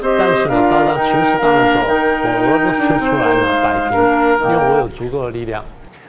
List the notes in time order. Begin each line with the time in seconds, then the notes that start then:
0.00 C4 G4 C5 D#5
0.48 D4 F4 A#4 F5
0.92 D#4 G5
1.38 A#3 D4 F5
1.85 D#3 D#4 G5
2.32 D#4
2.77 D4
2.99 C4 C5
3.22 A#3
3.46 G#3 F5
3.92 A#3 D4 A#4
4.37 D#3 A#3 G5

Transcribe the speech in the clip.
但是呢，到让情势大乱的时候，我俄罗斯出来呢摆平，因为我有足够的力量。